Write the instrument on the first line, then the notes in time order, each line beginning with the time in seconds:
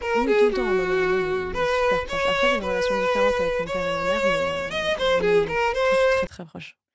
violin
0.01 A#4
0.27 G#4
0.52 F#4
1.53 B4
2.08 C#5
2.61 B4
3.66 C#5
4.71 D#5
4.98 C5
5.20 G#4
5.48 A#4
5.74 C5